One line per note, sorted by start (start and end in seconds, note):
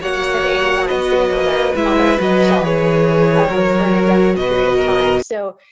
0.00 0.88 A#3
0.00 1.76 F#4
0.00 0.86 C#5
0.00 0.87 F#5
0.86 1.30 B3
0.86 3.47 B4
0.86 1.74 D#5
1.30 1.73 A#3
1.75 2.18 G#3
1.75 2.18 E4
1.75 2.19 E5
2.18 2.60 F#3
2.18 2.61 F#4
2.18 2.64 D#5
2.60 3.47 E3
2.60 3.48 G#4
2.60 4.36 C#5
3.49 4.36 F#3
3.49 5.22 F#4
3.49 4.36 A#4
4.36 5.22 B2
4.36 4.76 B4
4.36 5.22 D#5
4.76 5.19 A#4